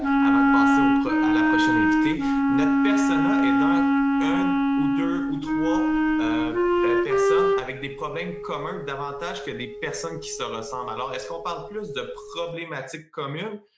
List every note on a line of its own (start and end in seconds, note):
0.00 1.06 C#4
1.06 2.15 D#4
2.16 5.42 C#4
5.42 6.52 D#4
6.52 7.06 F4
7.07 7.61 G4
7.61 12.52 G#4